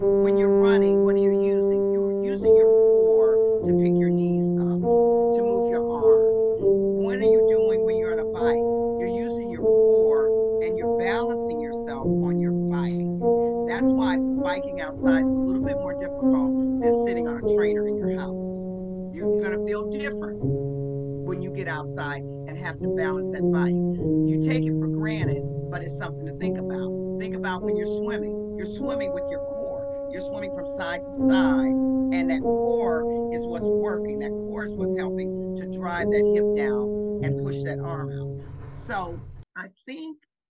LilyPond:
\new Staff \with { instrumentName = "tuba" } { \time 4/4 \tempo 4 = 50 g2 a4 f4 | ais4 a8 g8 a4 ais4 | a4 ais4 f4 ais8 c'8 | cis'8 c'8 cis'8 c'8 ais8 gis8 fis4 |
gis4 cis2 fis8 f8 | dis4 cis4 fis4 gis4 | cis'2 c'4 ais4 | gis4 fis4 gis4 cis4 | }